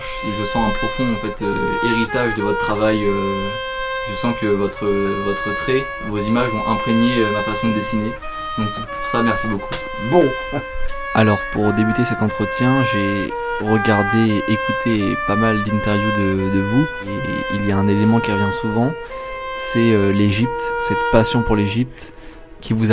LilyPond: \new Staff \with { instrumentName = "oboe" } { \time 4/4 \tempo 4 = 88 c''2 ais'4 gis'8 ais'8 | c''2. cis''4~ | cis''4 c''2. | dis''4 cis''4 c''2 |
cis''4 f'4 c''4. ais'8 | g'4 c''4 d''4 c''4 | b'4 c''4 ais'2 | c''2 ais'2 | }